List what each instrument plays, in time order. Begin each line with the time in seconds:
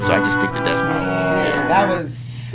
0.00 bassoon B3, clarinet D4, oboe F#4, flute B4
0.48 bassoon E3, clarinet C#4, oboe G4
0.99 bassoon F#3, oboe F#4, flute A#4
1.50 bassoon B2, clarinet D4, flute B4
1.72 clarinet E4, flute C#5